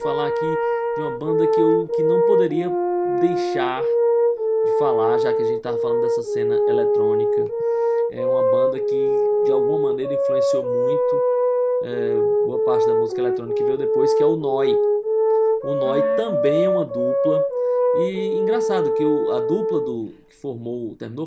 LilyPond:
\new Staff \with { instrumentName = "horn" } { \time 4/4 \tempo 4 = 96 ais'2 a'4 ais'4 | f'2 ais'4 a'4~ | a'4 ais'4 gis'2 | ais'4 c''4 gis'2 |
cis''4 b'2 gis'4 | a'4 fis'8 gis'8 a'4 gis'4 | a'4 cis''4 d''4 cis''4 | b'4 a'2. | }